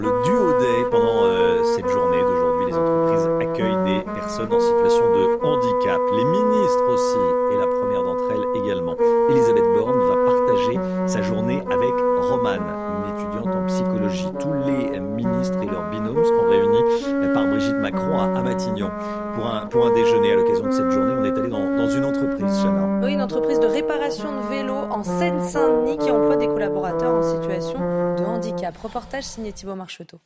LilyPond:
\new Staff \with { instrumentName = "bassoon" } { \time 4/4 \tempo 4 = 67 b4 ais4 b4 e4 | fis8 gis8 ais4 b2~ | b2 ais4 b4 | fis4 b4 gis4 fis4 |
cis4 fis8 gis8 ais4 cis'4 | fis4 gis4 ais4 c'4 | cis'4 g4 dis4 gis4 | f8 dis8 d4 e4 f4 | }